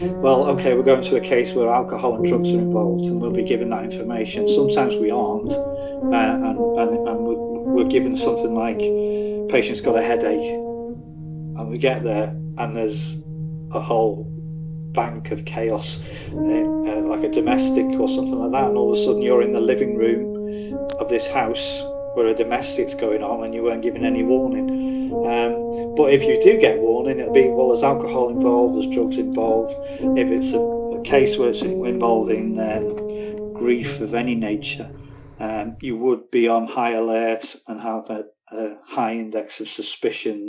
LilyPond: \new Staff \with { instrumentName = "tuba" } { \time 4/4 \tempo 4 = 55 fis2 f4 fis4 | gis4 cis'8 c'8 ais4 c'8 ais8 | gis4 ais4 dis2~ | dis2. dis'4 |
c'4 gis2 cis'4~ | cis'2 c'4 ais4 | a4 ais4 c'4 cis'8 c'8 | ais8 gis8 fis4 gis4 cis4 | }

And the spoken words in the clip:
well, okay, we're going to a case where alcohol and drugs are involved, and we'll be given that information. Sometimes we aren't, uh, and and and we- we're given something like, patient's got a headache, and we get there, and there's a whole bank of chaos, uh, uh, like a domestic or something like that, and all of a sudden you're in the living room of this house where a domestic's going on, and you weren't given any warning. Um, but if you do get warning, it'll be well, there's alcohol involved, there's drugs involved. If it's a, a case where it's involving um, grief of any nature, um, you would be on high alert and have a, a high index of suspicion